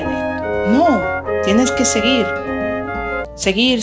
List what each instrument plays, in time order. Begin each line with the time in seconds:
0.00 tuba C4, trombone D#4, horn D#5, trumpet G#5
0.41 tuba G#3, horn C5, trumpet F#5
0.80 tuba C#4, trombone F4, horn C#5, trumpet F5
1.01 trombone F#4
1.23 tuba G#3, trombone G#4, horn C5, trumpet D#5
1.63 tuba C#4, horn C#5, trumpet F5
2.43 tuba C4, trumpet D#5, horn D#5
2.84 tuba C#4, horn C#5, trumpet F5
3.08 horn C5